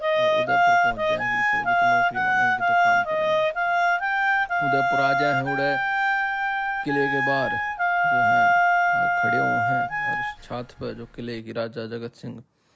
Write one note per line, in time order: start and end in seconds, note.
0.00 0.46 D#5
0.46 0.93 F5
0.96 1.18 D#5
1.18 1.64 G#5
1.64 2.11 F5
2.13 2.59 F#5
2.59 3.05 F5
3.05 3.52 D#5
3.54 3.99 F5
3.99 4.47 G5
4.49 5.43 F5
5.44 6.86 G5
6.87 7.78 G#5
7.78 9.88 F5
9.88 10.36 G#5